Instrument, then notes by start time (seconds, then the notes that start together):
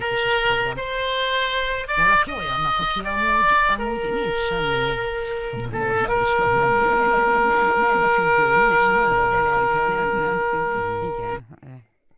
oboe
0.00 A#4
0.77 C5
1.87 D5
2.27 D#5
3.03 D5
3.78 A#4
5.72 A4
6.08 A#4